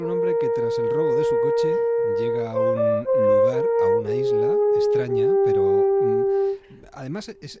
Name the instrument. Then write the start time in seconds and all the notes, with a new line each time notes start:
horn
0.00 A#4
2.52 C5
2.76 D5
3.05 C5
3.52 A#4
4.04 G#4
5.06 G4